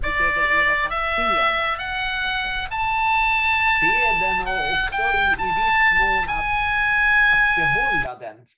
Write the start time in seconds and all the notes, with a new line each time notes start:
0.02 D5
0.90 E5
1.78 F#5
2.71 A5
4.45 F#5
4.91 G5
5.38 A5
6.27 G#5